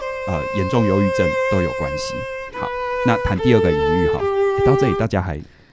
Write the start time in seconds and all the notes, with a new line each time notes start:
0.00 C5
2.53 B4
3.37 A4
4.19 G4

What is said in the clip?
呃严重忧郁症都有关系。好，那谈第二个隐喻哈，到这里大家还。